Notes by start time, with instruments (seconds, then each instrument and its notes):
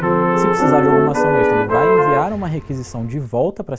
0.00 tuba F3, trombone C4, trumpet A4, horn A4
0.31 horn G#4
0.56 tuba C4, trombone D4, horn F#4
0.86 trombone A3
1.12 tuba B3, trombone D4, horn G#4, trumpet B4
1.69 tuba A3, trombone E4, horn A4, trumpet C5
1.97 trombone F4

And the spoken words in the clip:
Se precisar de alguma ação extra, ele vai enviar uma requisição de volta para a